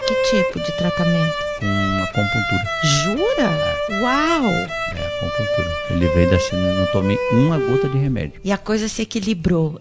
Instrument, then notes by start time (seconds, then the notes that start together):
violin
0.00 C5
0.56 D5
1.60 E5
2.13 F5
2.64 E5
3.16 D5
3.89 E5
4.41 F5
4.67 E5
4.96 D5
6.00 C5
6.50 D5
7.01 B4
7.53 G4